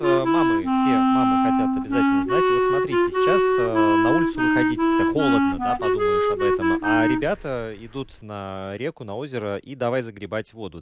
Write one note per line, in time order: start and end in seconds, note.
0.00 0.21 F4
0.21 0.62 E4
0.62 1.86 C4
1.87 2.25 C#4
2.25 2.87 F#4
2.88 3.09 F4
3.11 3.70 F#4
3.70 4.32 E4
4.34 4.74 D#4
4.74 5.14 E4
5.14 5.55 C#4
5.56 5.77 B3
5.79 5.96 F#4
5.96 6.36 G#4
6.36 6.57 F#4
6.58 6.78 E4
6.79 7.20 D#4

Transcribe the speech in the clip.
Э, Мамы, все мамы хотят обязательно знать. Вот смотрите, сейчас э, на улицу выходить это холодно, да, подумаешь об этом. А ребята идут на реку, на озеро и давай загребать воду.